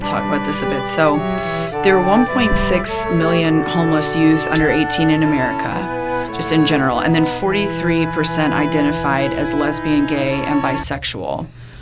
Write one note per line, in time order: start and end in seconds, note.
0.00 1.14 G3
0.00 0.57 D4
0.00 1.12 B4
0.00 1.14 D5
0.57 1.70 G4
1.12 1.42 F#3
1.12 1.70 C#5
1.12 1.71 E5
1.43 1.71 E3
1.70 2.28 D3
1.70 2.25 A4
1.70 2.86 D5
1.70 1.99 F#5
2.01 2.28 G5
2.25 2.82 B4
2.25 3.42 E5
2.31 2.84 G3
2.84 3.41 A3
2.84 3.16 A4
2.84 3.42 C#5
3.16 3.44 G4
3.41 4.56 D3
3.41 4.58 F#4
3.41 5.70 A4
3.41 4.56 D5
4.56 5.13 D4
4.56 5.15 D4
4.56 5.10 F#5
5.10 5.71 C#4
5.10 5.67 A5
5.17 6.88 E4
5.71 6.27 B3
5.71 6.26 B4
5.71 6.28 G#5
6.26 6.83 A3
6.26 6.84 C#5
6.26 7.43 F#5
6.83 7.40 B3
6.83 7.43 D#4
6.83 10.28 B4
7.43 9.15 E3
7.43 10.83 E4
7.43 10.27 G#5
9.16 9.70 E4
9.70 10.27 D#4
10.27 10.83 C#4
10.27 10.83 C#5
10.27 10.83 A5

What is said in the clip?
talk about this a bit. So, there are 1.6 million homeless youth under 18 in America, just in general, and then 43% identified as lesbian, gay, and bisexual.